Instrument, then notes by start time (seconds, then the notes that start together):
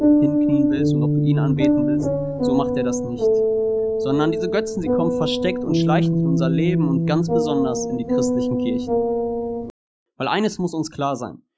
tuba
0.00 D4
0.76 D3
1.59 D4
2.02 C#4
2.39 B3
3.18 A3
4.86 B3
5.66 E3
7.28 A#3
8.08 B3
8.87 A#3